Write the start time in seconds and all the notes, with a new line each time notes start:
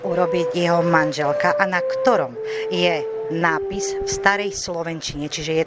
0.00 B4
0.58 C5
1.17 D5
1.73 C5
2.33 A4
3.45 G4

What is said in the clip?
urobiť jeho manželka a na ktorom je nápis v starej slovenčine, čiže je